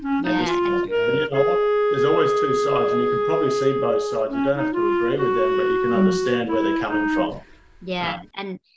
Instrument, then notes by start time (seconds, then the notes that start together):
clarinet
0.00 C#4
0.21 D#4
0.45 F4
0.87 A#4
1.30 G#4
4.28 C#4
4.55 D#4
4.72 F4
5.15 F#4
6.45 E4
6.85 D#4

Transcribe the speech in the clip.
Yeah. And just- Yeah. You know what? There's always two sides, and you can probably see both sides. You don't have to agree with them, but you can Mm. understand where they're coming from. Yeah. And